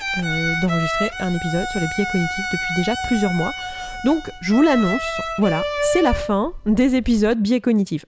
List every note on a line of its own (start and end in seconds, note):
0.00 0.22 G5
0.22 0.67 F#5
0.68 1.11 E5
1.11 4.50 F#5
4.50 5.41 E5
5.42 6.33 D5